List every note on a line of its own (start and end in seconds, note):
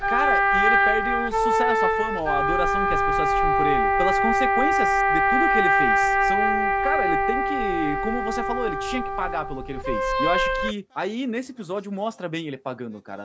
0.00 1.31 G4
1.31 2.21 A4
2.24 9.83 G4
9.83 10.71 C5